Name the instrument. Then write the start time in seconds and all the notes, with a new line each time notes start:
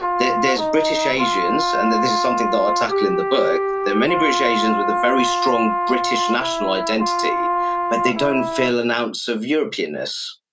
trombone
0.00 F4
0.57 D#4
1.18 F4
2.89 G4
4.06 F4
6.39 E4
6.98 F4
8.14 E4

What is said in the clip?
there's British Asians, and this is something that I tackle in the book. There are many British Asians with a very strong British national identity, but they don't feel an ounce of Europeanness.